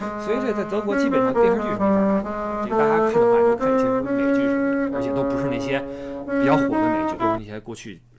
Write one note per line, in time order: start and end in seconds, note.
0.00 0.89 G#3
0.89 1.10 C#4
1.10 1.32 C4
1.34 1.56 A#3
1.57 1.78 G#3
1.78 2.23 G3
2.23 2.68 G#3
2.69 3.12 A3
3.12 3.57 A#3
3.59 4.03 C4
4.03 4.90 C#4
4.90 6.25 C#3
6.26 6.70 C#4
6.70 7.15 D#4
7.19 7.38 E4